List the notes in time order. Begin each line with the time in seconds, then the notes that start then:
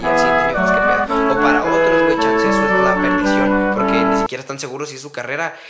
0.00 E3 B3 G#4 E5
0.52 F#3 A3 F#4 D5
0.79 G#3 B3
1.07 A3 C#4 E4 C#5
1.35 D4 F#4
1.61 E3 E4 G#4 B4
2.16 A3 A4 C#5
2.43 G3
2.68 F#3 F#4 D5
2.93 D4 C#5
3.21 G3 G4 B4
3.49 F#4
3.75 C#4 E4 A4